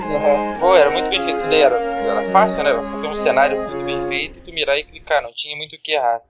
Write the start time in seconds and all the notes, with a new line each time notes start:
0.00 G#3 D#4 C5 G#5
0.55 A#3 C#4 A#4 F#5
0.84 C4 D#4
1.12 C#4 F4 G#4 F5
1.39 C4 D#4
1.69 A#3 C#4 A#4
1.99 G#3
2.25 F#3 D#5
2.55 G#3 G#4
2.85 C#5
3.14 C4 D#5
3.67 C#3 F4 C#5